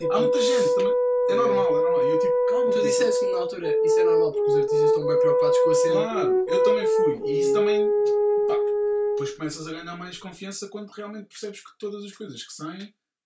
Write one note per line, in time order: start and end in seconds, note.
0.00 3.61 B4
3.62 4.32 A4
4.32 4.67 G#4
4.67 5.01 A4
5.01 6.09 B4
6.11 6.47 F#4
6.47 6.80 B4
6.80 7.16 A4
7.20 9.37 G#4